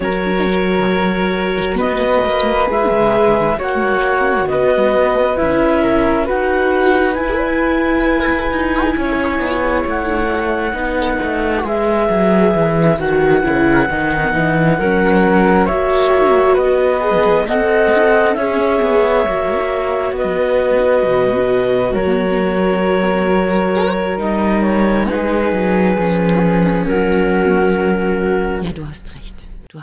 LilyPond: <<
  \new Staff \with { instrumentName = "clarinet" } { \time 4/4 \tempo 4 = 67 cis''2 dis''4 e''4 | fis''4 dis''4 e''4 fis''4 | gis''2. fis''4~ | fis''4 e''4. fis''4.~ |
fis''4. e''4 dis''4 fis''8~ | fis''8 e''2 dis''4.~ | dis''8 cis''2~ cis''8 dis''8 cis''8 | b'2 ais'2 | }
  \new Staff \with { instrumentName = "flute" } { \time 4/4 ais'2 b'2 | cis''4 b'4. ais'8 b'4~ | b'2 cis''2 | b'1~ |
b'8 ais'4 cis''4 b'4 dis''8~ | dis''8 cis''2 b'4.~ | b'8 ais'2.~ ais'8 | gis'2 fis'2 | }
  \new Staff \with { instrumentName = "viola" } { \time 4/4 fis'2. gis'4 | fis'2 e'4 fis'4 | e'1 | dis'4 gis'4. fis'8 e'8 dis'8~ |
dis'8 cis'4 fis'4. gis'8 a'8~ | a'8 gis'4 fis'2~ fis'8~ | fis'2. dis'4~ | dis'4 cis'2. | }
  \new Staff \with { instrumentName = "cello" } { \time 4/4 fis2 b8 ais8 gis4 | ais4 b4 cis'4 dis'4 | e'4. dis'8 cis'8 b8 a4 | b8 a8 gis8 fis8 e8 dis8 cis8 dis8 |
e8 fis4 ais4 b4 c'8~ | c'8 cis'8 b8 ais4 b4 b,8~ | b,8 fis2~ fis8 g4 | gis8 fis8 f4 fis2 | }
>>